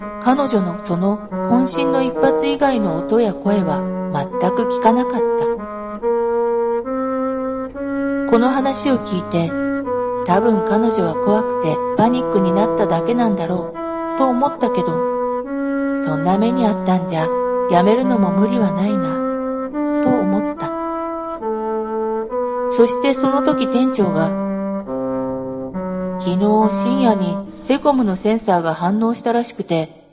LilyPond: \new Staff \with { instrumentName = "bassoon" } { \time 4/4 \tempo 4 = 70 gis4. fis8 e8 dis8 cis4 | fis4 b4 ais8 gis8 ais4 | c'4 cis'4 gis4 cis'8 b8 | a4 b4 e2 |
e'4 b4 cis'4 fis4 | b4 g4 c'4 d'4 | e'4 a4 b4 c'4 | g4 c4 fis4 g4 | }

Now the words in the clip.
彼女のその渾身の一発以外の音や声は全く聞かなかった。この話を聞いて、多分彼女は怖くてパニックになっただけなんだろうと思ったけど、そんな目にあったんじゃやめるのも無理はないな、と思った。そしてその時店長が、昨日深夜にセコムのセンサーが反応したらしくて、